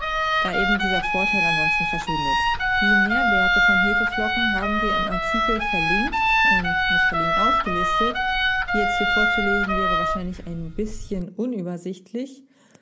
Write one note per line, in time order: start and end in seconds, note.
0.00 0.51 D#5
0.52 0.78 F5
0.79 1.02 F#5
1.02 2.04 G#5
2.06 2.57 A#5
2.59 3.09 F#5
3.09 4.10 F5
4.10 4.61 F#5
4.61 5.10 D#5
5.10 5.59 E5
5.59 6.09 G#5
6.12 6.63 A5
6.63 7.12 F#5
7.12 7.63 E5
7.64 8.14 D#5
8.14 8.64 F#5
8.67 9.67 F5
9.67 10.18 D#5